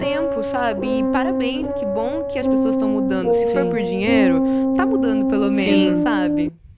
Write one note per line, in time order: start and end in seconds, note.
0.00 0.80 C#4
0.80 1.61 C4
1.61 2.41 C#4
2.41 3.22 C4
3.23 4.04 A#3
4.05 5.65 C4
5.65 6.46 D4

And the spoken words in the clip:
tempo, sabe? E parabéns, que bom que as pessoas estão mudando. Se for Sim. por dinheiro, tá mudando pelo menos, Sim. sabe?